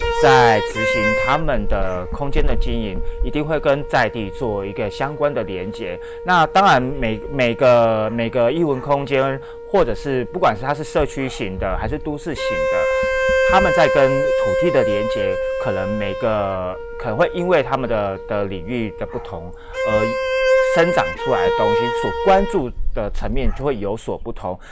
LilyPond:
\new Staff \with { instrumentName = "violin" } { \time 4/4 \tempo 4 = 85 ais'4 c''4 ais'2~ | ais'1~ | ais'1~ | ais'1~ |
ais'4. c''2~ c''8~ | c''2.~ c''8 ais'8~ | ais'1 | c''2 ais'2 | }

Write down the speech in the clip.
在执行他们的空间的经营，一定会跟在地做一个相关的连接。那当然每每个每个艺文空间，或者是不管是它是社区型的还是都市型的，他们在跟土地的连接，可能每个可能会因为他们的的领域的不同而。生长出来的东西，所关注的层面就会有所不同。